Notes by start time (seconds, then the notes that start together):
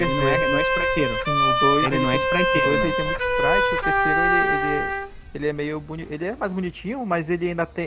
0.00 C5
1.24 D5
1.91 C5
3.19 B4
3.82 G4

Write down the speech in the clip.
Ele não 3D. é, não é spriteiro. Sim, o 2 Ele não é tem- spriteiro, O 2 não, ele tem muito sprite, o terceiro ele, ele, ele é meio boni... ele é mais bonitinho, mas ele ainda tem.